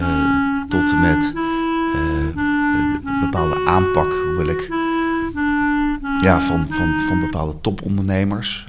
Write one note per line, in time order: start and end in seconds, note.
0.00 0.65 C#4
0.68 1.32 D4
1.32 2.32 E4
2.34 3.00 D4
3.02 3.33 C#4
3.33 4.66 F#4
4.68 5.32 E4
5.32 5.99 D4
6.00 6.66 C#4
6.68 7.34 D#4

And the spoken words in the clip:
tot en met de bepaalde aanpak, hoewel ik ja, van, van, van bepaalde topondernemers.